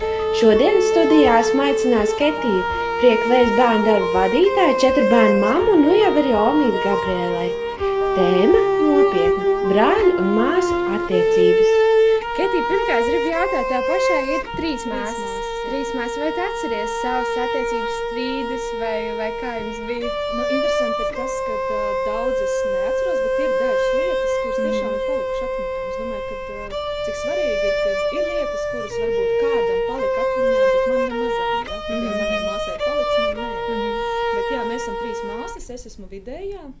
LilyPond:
\new Staff \with { instrumentName = "violin" } { \time 4/4 \tempo 4 = 54 a'2 ais'2 | c''4 ais'2 g'4~ | g'4 f'4 a'4 ais'4 | c''4 ais'2.~ |
ais'2 d''4 c''4~ | c''1 | d''2 ais'4 c''4 | ais'8 dis''4 d''8 ais'2 | }